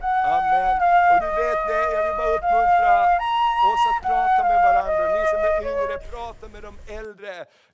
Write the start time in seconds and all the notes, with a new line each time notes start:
0.00 F#5
0.79 F5
1.20 D#5
2.41 F5
3.19 A#5
4.02 F#5
4.42 F5
4.84 D#5
5.62 C#5